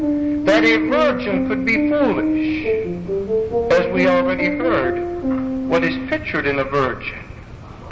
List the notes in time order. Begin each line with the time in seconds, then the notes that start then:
0.00 D4
0.43 D#4
0.87 B3
1.30 C4
1.73 D4
2.13 D#4
2.64 A3
2.84 F3
3.06 G3
3.27 A3
3.51 A#3
3.93 C4
4.38 D4
4.59 E4
4.82 F4
5.21 C4